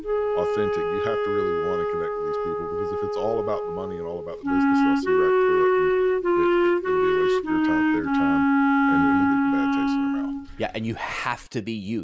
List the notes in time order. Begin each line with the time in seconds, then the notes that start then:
0.00 G#4
4.42 C#4
5.02 F#4
6.21 F4
6.81 F#4
7.42 D#4
8.02 C#4